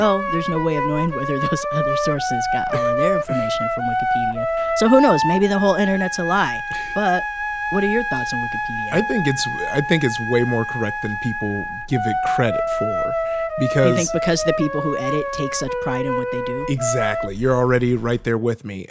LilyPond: \new Staff \with { instrumentName = "flute" } { \time 4/4 \tempo 4 = 111 cis''4 b'4 cis''4 d''4 | fis''4 d''4 e''4 fis''4 | e''4 a''4 gis''2~ | gis''1~ |
gis''1~ | gis''2 fis''4 e''4~ | e''4 dis''4 e''8 dis''8 cis''4~ | cis''4 b'2 e''4 | }